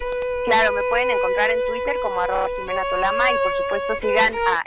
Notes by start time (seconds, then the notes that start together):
0.00 B4
2.67 C#5
4.02 B4
4.32 A#4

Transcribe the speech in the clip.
Claro, me pueden encontrar en Twitter como arroba Jimena Tolama y por supuesto sigan a